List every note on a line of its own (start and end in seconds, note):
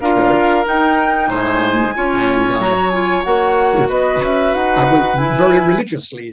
0.00 0.65 D4
0.00 0.65 F4
0.00 1.29 A#4
0.00 0.65 F5
0.65 1.94 D#4
0.65 1.31 D#4
0.65 1.32 G5
1.29 1.95 G#3
1.29 1.93 C5
1.29 2.60 G#5
1.94 2.59 C#4
1.94 2.58 F4
1.94 3.88 C#5
2.59 3.23 F#3
2.59 2.92 F#4
2.59 2.90 A#5
2.90 3.23 F4
2.90 3.22 G#5
3.23 3.90 A#3
3.23 5.17 F#4
3.23 3.88 F#5
3.88 4.21 B3
3.88 5.81 B4
3.88 4.22 D#5
4.21 4.53 C#4
4.21 4.54 E5
4.53 5.16 D#4
4.53 5.17 F#5
5.16 5.81 E4
5.16 5.81 G#5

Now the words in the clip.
church, um, and I, yes, I was very religiously,